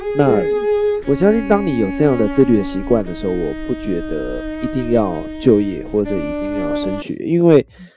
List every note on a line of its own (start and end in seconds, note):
0.00 1.00 G#4
1.04 3.04 C#4
3.04 6.03 D#4
6.03 7.02 D4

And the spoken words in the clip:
那我相信，当你有这样的自律的习惯的时候，我不觉得一定要就业或者一定要升学，因为